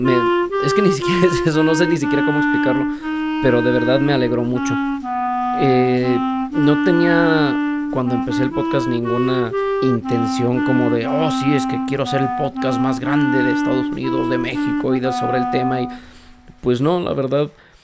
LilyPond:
\new Staff \with { instrumentName = "clarinet" } { \time 4/4 \tempo 4 = 120 f'4 g'4 f'4 dis'4 | d'2 dis'2~ | dis'4 cis'4 b2 | c'4 d'2. |
c'8 d'8 e'4 fis'4 g'4 | c'4 d'4 c'2 | b4 c'4 d'2 | e'4 d'8. c'16 b2 | }